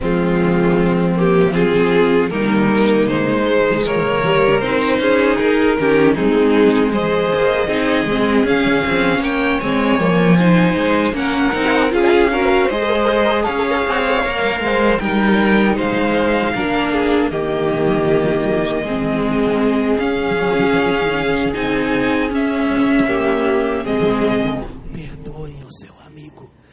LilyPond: <<
  \new Staff \with { instrumentName = "violin" } { \time 4/4 \tempo 4 = 78 f'4. g'8 gis'4 ais'4 | c''4 cis''4 c''4 ais'4 | gis'4 dis''2 f''4 | g''8 gis''2 fis''4 f''8~ |
f''8 dis''4 f''2 g''8~ | g''8 f''2 dis''4.~ | dis''2 f''2 | gis''4 e''2 dis''4 | }
  \new Staff \with { instrumentName = "violin" } { \time 4/4 c'2 f'4 dis'4~ | dis'4 ais'4. gis'4 g'8 | dis'4 c''4 gis'2 | cis''4. c''4 ais'4 gis'8 |
ais'8 c''4 cis''4. c''8 ais'8~ | ais'8 c''4 ais'8 gis'8 g'4.~ | g'8 gis'2.~ gis'8~ | gis'2 g'4 gis'4 | }
  \new Staff \with { instrumentName = "viola" } { \time 4/4 gis4. ais8 c'4 ais4~ | ais8 gis4 g8 dis'4. cis'8 | c'4 gis'4 dis'8 c'8 cis'4~ | cis'8 c'8 ais8 dis'4 cis'8 dis'8 f'8 |
fis'8 gis'2 ais'4 dis'8~ | dis'4. d'4 ais4.~ | ais8 c'4. cis'2 | dis'4 cis'4 ais4 c'4 | }
  \new Staff \with { instrumentName = "cello" } { \time 4/4 f2. g4 | gis4 ais4 c'8 cis'8 dis'8 dis8 | gis4. ais8 c'8 gis8 cis'8 c'8 | ais8 gis8 f4 gis8 ais8 c'8 cis'8~ |
cis'8 gis4 cis'8 c'8 ais8 gis8 g8~ | g8 gis4 ais4 dis4.~ | dis8 gis4. cis'2 | c'4 cis'2 gis4 | }
>>